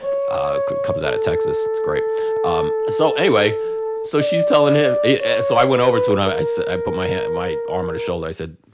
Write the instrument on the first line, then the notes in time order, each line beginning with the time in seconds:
horn
0.00 C#5
1.03 A4
4.17 D5
5.18 C#5
5.69 B4
6.23 A#4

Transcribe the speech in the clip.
Uh, comes out of Texas. It's great. Um, so anyway, so she's telling him. eh, So I went over to him. I, I I put my hand, my arm on his shoulder. I said,